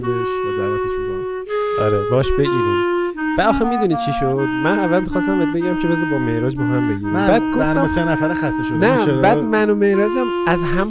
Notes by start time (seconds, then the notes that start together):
0.01 F#4
1.46 G#4
2.20 F#4
2.42 F4
3.14 D#4
3.41 C#4
3.61 B3
3.89 A#3
4.34 D#4
5.08 D4
5.57 D#4
6.53 D4
6.99 D#4
9.90 F4